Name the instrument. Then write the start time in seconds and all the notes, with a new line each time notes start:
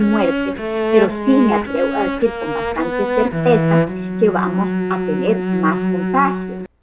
cello
0.00 C#4
0.57 A3
1.09 G#3
1.65 C#4
2.21 A#3
2.76 B3
3.32 E3
3.87 F#3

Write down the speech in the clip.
muertes, pero sí me atrevo a decir con bastante certeza que vamos a tener más contagios.